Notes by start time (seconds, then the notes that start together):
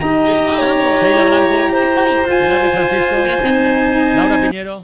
0.00 D#4 G4 D#5 A#5
0.58 C#5
1.13 E4
1.72 C5
2.25 F4 G#5
3.42 C4 D#4